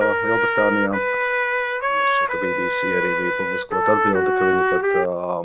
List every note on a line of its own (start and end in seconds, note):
0.00 0.91 A#4
0.92 1.81 B4
1.81 2.27 C#5
2.28 3.67 B4
3.70 4.14 A4
4.14 4.82 F#4
4.82 5.05 G4